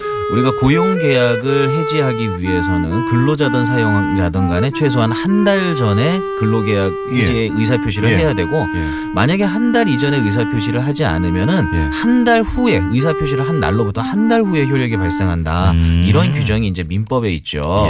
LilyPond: \new Staff \with { instrumentName = "clarinet" } { \time 4/4 \tempo 4 = 125 gis'4. a'8 b'4 a'4~ | a'4 d'4 e'4 d'4~ | d'4 c'8 a'16 e'16 d'8 e'8 f'8 g'8~ | g'2.~ g'8 d'8~ |
d'8 dis'2. d'8~ | d'2. dis'4~ | dis'2 d'4 g'4~ | g'4 c'8 d'8 dis'4 d'4 | }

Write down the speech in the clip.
우리가 고용 계약을 해지하기 위해서는 근로자든 사용자든 간에 최소한 한 달 전에 근로계약 예. 해지의 의사 표시를 예. 해야 되고 예. 만약에 한 달 이전에 의사 표시를 하지 않으면은 예. 한달 후에 의사 표시를 한 날로부터 한 달 후에 효력이 발생한다. 음. 이런 규정이 이제 민법에 있죠.